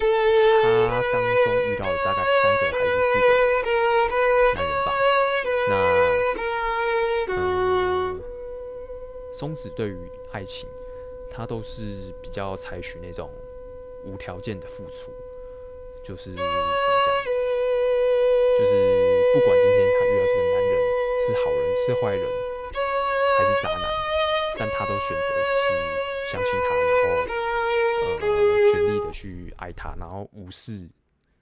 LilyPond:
\new Staff \with { instrumentName = "violin" } { \time 4/4 \tempo 4 = 66 a'4 b'4 cis''4 b'4 | ais'8 b'8 cis''4 b'4 ais'4 | fis'4 b'2.~ | b'1~ |
b'2 cis''4 b'4~ | b'1~ | b'4 cis''4 dis''4 cis''4~ | cis''4 b'4 ais'4 gis'4 | }